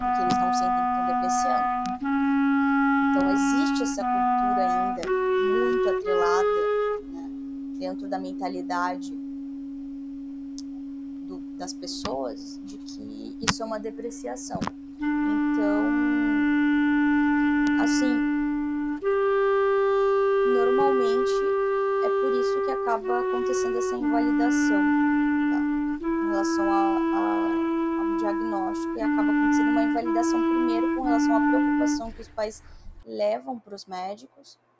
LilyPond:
\new Staff \with { instrumentName = "clarinet" } { \time 4/4 \tempo 4 = 60 b2 cis'2 | b4 fis'4 gis'4 cis'4~ | cis'1~ | cis'2. d'4~ |
d'2. g'4~ | g'2. fis'4 | d'2 e'2~ | e'4 d'4 e'4 d'4 | }